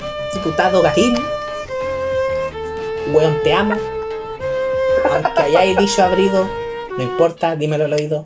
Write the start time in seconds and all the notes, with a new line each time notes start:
0.00 D5
1.68 C5
2.52 A4
4.39 C5
5.22 A#4
6.89 F#4